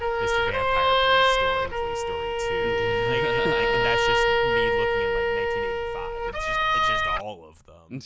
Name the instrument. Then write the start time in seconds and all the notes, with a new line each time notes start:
oboe
0.00 A#4
0.52 C5
1.71 A#4
6.33 D#5